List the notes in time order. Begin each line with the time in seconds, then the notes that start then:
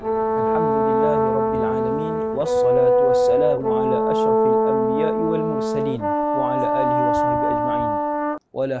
0.00 A3
2.41 B3
3.59 A3
5.98 D4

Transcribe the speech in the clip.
Alhamdulillahi rabbil alamin wassalatu wassalamu ala asyrafil anbiya'i wal mursalin wa ala alihi wa sahbihi ajma'in. Wala